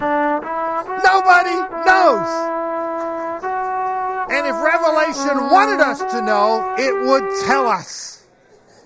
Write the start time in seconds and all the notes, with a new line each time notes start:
0.00 D4
0.42 E4
0.86 F#4
1.71 E4
3.42 F#4
4.29 E4
5.14 C#4
5.98 F#4
6.85 G4